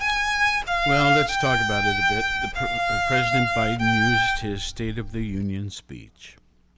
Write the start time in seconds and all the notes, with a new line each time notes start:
0.00 G#5
0.67 F5
1.28 G5
2.55 F5
3.78 G5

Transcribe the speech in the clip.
Well, let's talk about it a bit. The uh, President Biden used his State of the Union speech